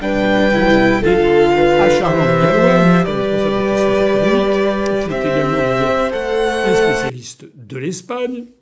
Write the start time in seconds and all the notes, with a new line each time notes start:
0.00 G3 D4 B4 G5
0.53 E4
1.00 D3 F4 A4 F5
1.56 B4
2.03 E3 G4 C5 E5
2.54 F3
3.04 G3 B4 D5
5.09 C4 C5 E5
6.11 A3 A4 F#5